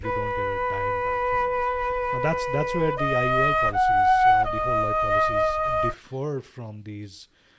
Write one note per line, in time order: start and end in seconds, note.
0.03 2.97 B4
2.97 3.71 D#5
3.72 4.43 F#5
4.43 5.92 D#5